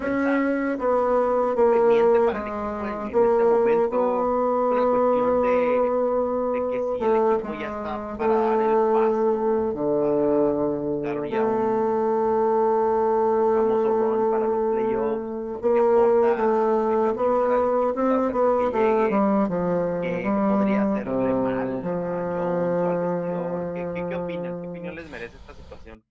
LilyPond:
\new Staff \with { instrumentName = "bassoon" } { \time 4/4 \tempo 4 = 77 cis'4 b4 ais4 gis4 | ais4 b2.~ | b4 a8 gis4 a4.~ | a8 d2 a4.~ |
a1 | ais4 a4 b4 c'8 b8 | a8 g8 f4 g4 c4 | f1 | }